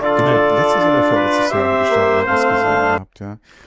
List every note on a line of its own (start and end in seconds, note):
0.00 0.75 D3
0.00 1.50 F4
0.00 1.15 A4
0.00 1.48 D5
0.77 1.52 D4
1.15 1.51 B4
1.48 1.89 C4
1.48 2.25 G4
1.48 2.98 C5
1.48 2.23 E5
1.89 2.26 A#3
2.25 2.98 A3
2.25 2.62 C4
2.25 2.98 F5
2.63 2.98 D4